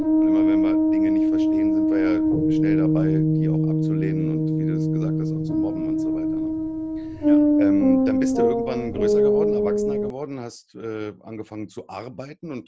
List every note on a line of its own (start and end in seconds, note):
0.00 2.31 D#4
2.32 5.49 D#3
5.49 7.21 D#4
7.21 7.79 D4
7.80 8.34 C4
8.34 8.92 A#3
8.96 10.10 G#3